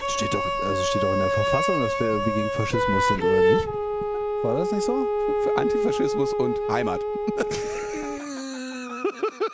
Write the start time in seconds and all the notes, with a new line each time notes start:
0.00 C#5
2.72 B4
3.20 A4
3.65 G#4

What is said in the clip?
Steht doch, also steht doch in der Verfassung, dass wir irgendwie gegen Faschismus sind, oder nicht? War das nicht so? Für, für Antifaschismus und Heimat.